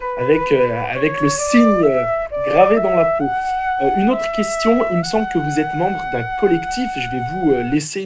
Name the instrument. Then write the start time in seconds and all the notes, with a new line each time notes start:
flute
0.00 B4
0.94 C#5
1.38 D5
1.82 E5
2.30 D5
2.76 E5
3.20 F#5
4.11 E5
5.02 F#5